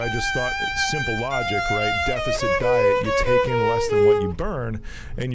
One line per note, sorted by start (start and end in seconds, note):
0.00 1.29 G5
1.30 2.15 F5
2.15 2.37 D#5
2.39 2.60 C#5
2.61 3.04 B4
3.05 3.25 C#5
3.25 3.46 B4
3.46 3.88 A#4
3.88 4.31 G#4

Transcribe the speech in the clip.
I just thought simple logic, right? Deficit diet, you take in less than what you burn, and